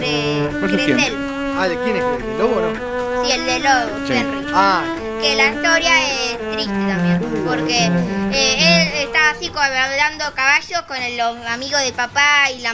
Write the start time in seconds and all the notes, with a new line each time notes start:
0.00 D3
0.51 D4
1.09 C#4
1.64 B3
2.20 A3
2.77 B3
3.34 E4
3.60 D4
3.90 C#4
4.43 D4
4.70 E4
4.97 A3
5.53 D4
5.82 C4
6.12 A#3
6.39 A3
6.66 G3
6.94 F3
7.20 D#3
7.78 F3
8.05 G3
8.35 A3
8.58 F3
8.88 A#3